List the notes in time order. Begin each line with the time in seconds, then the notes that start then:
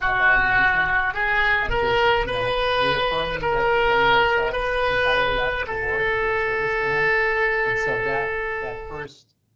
0.01 F#4
1.13 G#4
1.69 A#4
2.26 B4
3.41 A#4
4.52 B4
5.67 A4